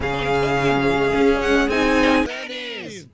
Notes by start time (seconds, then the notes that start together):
0.00 C#3 C#4 G#4 F5
1.15 C#4
1.40 F#5
1.68 C4 D#4 G#5